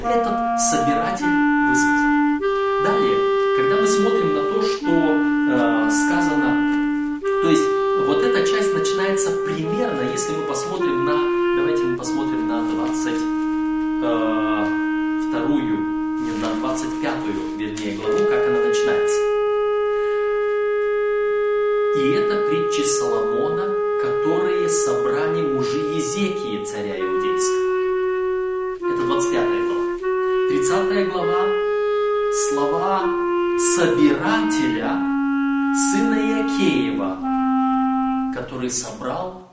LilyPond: \new Staff \with { instrumentName = "clarinet" } { \time 4/4 \tempo 4 = 50 ais4 d'4 g'2 | d'2 g'2 | gis'4 f'4 dis'2~ | dis'2. gis'4~ |
gis'1~ | gis'2~ gis'8 fis'4. | f'4 fis'4 gis'4. f'8~ | f'8 dis'8 cis'2 c'4 | }